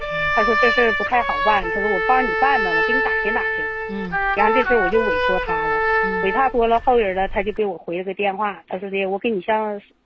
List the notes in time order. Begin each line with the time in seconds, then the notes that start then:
0.00 D5
1.12 C#5
1.62 A4
4.11 G4
4.37 A4
4.64 F#4
4.92 B4
5.46 A4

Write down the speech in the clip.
嗯、他说这事儿不太好办，他说我帮你办吧，我给你打听打听。嗯。然后这事儿我就委托他了，嗯、委托多了后人了，他就给我回了个电话，他说的我给你向